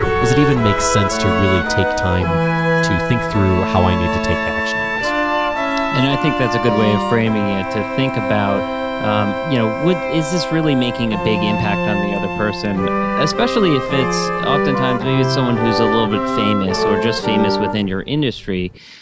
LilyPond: <<
  \new Staff \with { instrumentName = "oboe" } { \time 4/4 \tempo 4 = 108 cis''4 e''4 fis''2 | gis''2 a''2~ | a''1 | ais''4 g''2.~ |
g''1 | a''2. d''4 | dis''4 d''2 c''4 | d''4 e''4 d''8 c''8 ais'4 | }
  \new Staff \with { instrumentName = "violin" } { \time 4/4 a'4 b'4 cis''4 b'4~ | b'2 cis''2~ | cis''4 d''4 e''4 d''4~ | d''4 c''2.~ |
c''1~ | c''2. b'4 | c''2 b'4 g'4~ | g'2 a'4 g'4 | }
  \new Staff \with { instrumentName = "trombone" } { \time 4/4 fis'4 e'2 dis'4 | e'1~ | e'4 f'4 e'4 f'4~ | f'4 e'2.~ |
e'1 | f'2. g'4~ | g'4 gis'4 g'8 f'8 e'4 | d'4 c'4 a4 d'4 | }
  \new Staff \with { instrumentName = "double bass" } { \time 4/4 fis4 gis4 a4 b4 | e2 a2~ | a4 d'4 cis'4 d'4 | g4 c'2.~ |
c'1 | f2. g4 | c'4 f4 g4 c4 | b4 c'4 fis4 g4 | }
>>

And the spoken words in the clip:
is it even make sense to really take time to think through how I need to take action on this?" And I think that's a good way of framing it to think about um, you know, would is this really making a big impact on the other person? Especially if it's oftentimes maybe it's someone who's a little bit famous or just famous within your industry,